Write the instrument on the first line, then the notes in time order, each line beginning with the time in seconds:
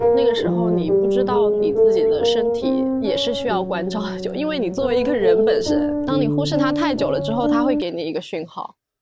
tuba
0.00 A#3
0.43 F3
0.87 G3
1.29 G#3
1.75 A3
2.19 A#3
2.61 C4
3.04 C#4
3.48 F#3
4.81 B3
5.20 A3
5.65 D4
6.07 D3
6.51 D4
6.97 C#4
7.41 D4